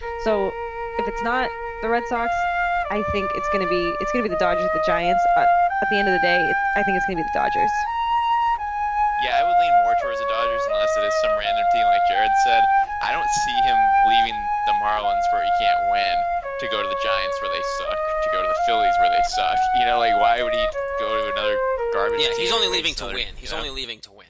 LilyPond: \new Staff \with { instrumentName = "flute" } { \time 4/4 \tempo 4 = 84 ais'2. f''4 | d''2 dis''4 f''4 | g''2 gis''4 ais''4 | gis''4 f''4 cis''4 dis''4 |
f''4 g''4 gis''4 g''4 | gis''4 f''2 cis''4~ | cis''4 dis''4 f''4 fis''4 | f''8 dis''8 cis''4 c''8 ais'4. | }